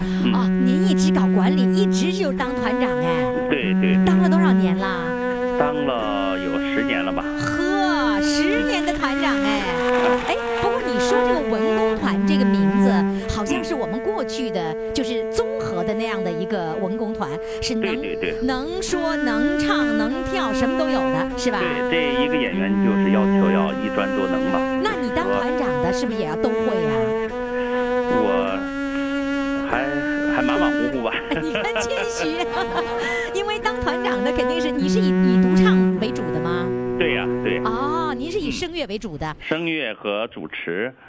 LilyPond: \new Staff \with { instrumentName = "cello" } { \time 4/4 \tempo 4 = 50 fis2 b4 fis4 | b4 cis'4 d'4. cis'8 | b8 ais8 b8 a8 g4 a4~ | a2.~ a8. d'16~ |
d'8. c'4 b4 g4 c'16~ | c'8. b4 a4 b4 cis'16~ | cis'8. d'4 ais2~ ais16 | b4 fis4 b,2 | }